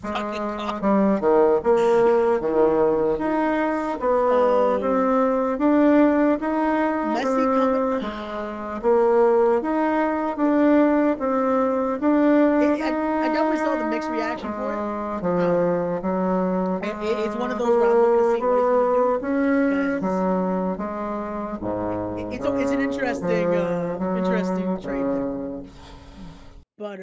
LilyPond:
\new Staff \with { instrumentName = "bassoon" } { \time 4/4 \tempo 4 = 75 gis4 g8 dis8 ais4 dis4 | dis'4 b4 c'4 d'4 | dis'4 c'4 gis4 ais4 | dis'4 d'4 c'4 d'4 |
dis'2 gis4 f4 | fis4 gis4 ais4 b4 | cis'4 fis4 gis4 gis,4 | cis4 f4 fis4 cis4 | }